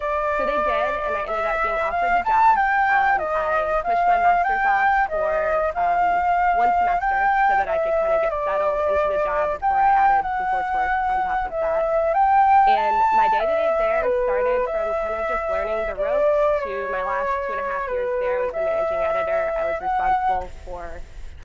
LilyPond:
\new Staff \with { instrumentName = "flute" } { \time 4/4 \tempo 4 = 94 d''2 e''4 f''8 a''8 | g''4 dis''4 f''4 g''4 | dis''4 f''2 g''4 | e''4 d''2 g''4 |
fis''2 e''4 g''4 | a''4 e''4 b'4 e''4~ | e''4 d''4 cis''2 | b'4 e''2 fis''4 | }